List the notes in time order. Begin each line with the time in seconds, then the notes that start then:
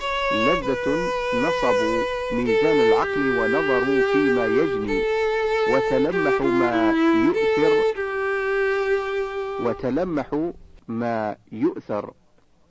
0.00 C#5
0.61 B4
2.45 A4
3.01 G4
4.87 A4
6.11 G4
6.42 F4
6.72 E4
7.33 A4
7.95 G4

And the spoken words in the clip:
لذة نصبوا ميزان العقل ونظروا فيما يجني وتلمحوا ما يؤثر وتلمحوا ما يؤثر